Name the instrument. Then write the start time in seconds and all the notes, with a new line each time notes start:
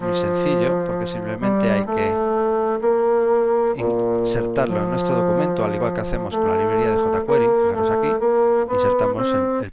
bassoon
0.00 F3
1.40 G3
1.85 A3
2.81 A#3
3.78 A#2
4.68 F3
6.31 A3
7.27 A#3
7.73 A3
8.19 A#3
8.67 B3
9.16 C4